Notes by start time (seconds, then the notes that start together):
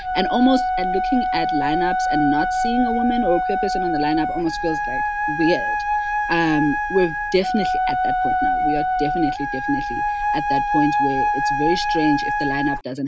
0.00 F#5
4.43 G#5
7.41 F#5
9.34 G#5